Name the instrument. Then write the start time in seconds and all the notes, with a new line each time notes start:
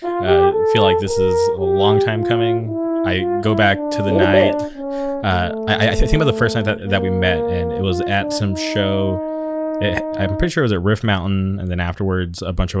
horn
0.02 F4
0.26 G4
0.51 A4
1.06 A#4
1.57 G4
2.10 F4
2.65 E4
3.16 F4
3.42 E4
3.68 D4
4.72 C#4
5.28 A3
6.83 A#3
7.86 F4
8.18 D4
8.42 D#4